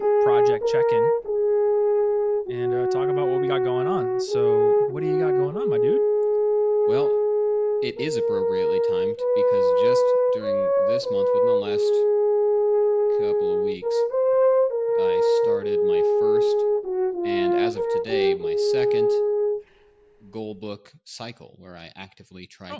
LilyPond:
\new Staff \with { instrumentName = "horn" } { \time 4/4 \tempo 4 = 98 gis'4 ais'4 gis'2 | fis'2. gis'4 | fis'4 gis'2.~ | gis'4 ais'2 b'4~ |
b'4 cis''4 b'4 gis'4~ | gis'2~ gis'8 ais'8 c''4 | ais'4. gis'2 fis'8 | f'4 ais'8 g'8 gis'2 | }